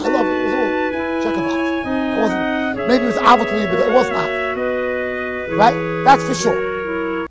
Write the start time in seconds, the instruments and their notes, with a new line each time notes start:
0.00 tuba D#4, clarinet F#4 B4, trumpet A5
0.91 tuba E4, clarinet E4, trumpet G#5
1.39 clarinet C#5
1.82 tuba C4, clarinet D#4 D#5
2.28 trumpet F#5
2.73 tuba C#4, clarinet G#4 C#5, trumpet E5
3.19 tuba B3
3.66 tuba A#3, clarinet F#4
3.88 trumpet F#5
4.10 trumpet E5
4.55 tuba B3, clarinet B4, trumpet D#5
5.46 tuba E3, clarinet G#4, trumpet C#5
6.38 tuba F#3, clarinet F#4 A#4
6.84 clarinet E4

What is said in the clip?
I love her. It was all sheker v'chaz. That wasn't. Maybe it was avatli, but it wasn't av. Right? That's for sure.